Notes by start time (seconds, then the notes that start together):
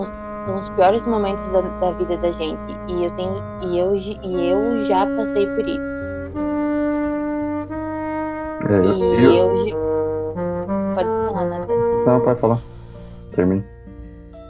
0.00 G#3
4.30 C#4
6.33 D4
7.68 D#4
8.98 A#3
9.68 D#3
10.34 F3
10.66 G3
10.98 A3
11.32 F3
11.66 A#3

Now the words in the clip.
os, são os piores momentos da, da, vida da gente. E eu tenho e eu, e eu já passei por isso. É, e eu, eu Pode falar, Nathan. Não, pode falar. Termine.